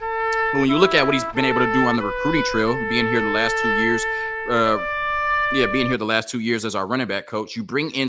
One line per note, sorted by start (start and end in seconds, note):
0.00 0.66 A4
0.67 1.33 E4
1.35 1.99 A4
1.99 2.65 B4
2.65 4.63 A4
4.64 5.95 D5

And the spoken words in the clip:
But when you look at what he's been able to do on the recruiting trail, being here the last two years, uh, yeah, being here the last two years as our running back coach, you bring in